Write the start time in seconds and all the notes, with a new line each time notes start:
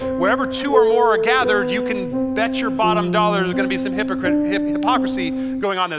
0.00 C4
0.70 A3
1.42 B3
2.11 C4
2.81 F3
3.52 C4
4.24 D4
4.93 C4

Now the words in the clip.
wherever two or more are gathered, you can bet your bottom dollar there's going to be some hypocrite, hip, hypocrisy going on there.